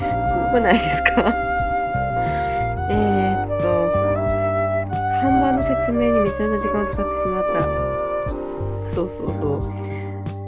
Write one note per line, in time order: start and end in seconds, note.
0.00 2.75 F5
2.75 3.45 F#5
3.48 4.15 D5
4.15 4.85 E5
4.88 5.56 F#5
5.56 5.91 E5
5.93 6.24 D5
6.24 6.94 C#5
6.95 8.35 D5